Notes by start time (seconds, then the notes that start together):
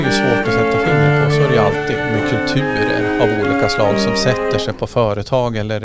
0.00 G3 D4 A#4 G5
0.43 A3 C#4 A4 F5
0.88 D3 D4
1.29 A3 D5
1.70 D4 F#5
2.17 C4
2.56 D#4 G#4 G#5
3.00 F#5
3.40 C#4 F5
3.84 G3 A#4 D#5
4.26 G#3 C4 G#4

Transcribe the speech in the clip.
ju svårt att sätta fingret på. Så är det ju alltid med Ja. kulturer av olika slag som sätter sig på företag eller